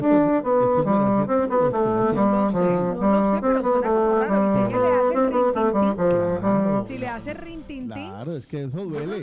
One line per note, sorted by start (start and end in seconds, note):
0.00 0.43 D4
0.43 0.84 B3
0.84 1.26 G3
1.27 1.48 C4
1.49 1.70 B3
1.72 2.14 A3
2.15 2.52 G3
2.52 2.94 F3
3.00 3.41 G3
3.41 3.62 C4
3.62 3.82 B3
3.82 4.25 A3
4.27 4.70 G3
4.71 5.13 B3
5.13 5.31 C4
5.31 5.52 B3
5.54 5.72 A3
5.72 5.94 G3
5.97 6.40 F3
6.41 6.84 G3